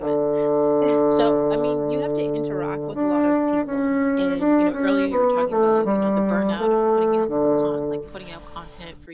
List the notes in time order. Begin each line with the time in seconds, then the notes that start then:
0.00 D3
2.93 D4
3.65 C#4
4.39 D4
4.72 C#4
5.10 B3
5.50 A3
5.84 G3
6.58 A3
7.28 D3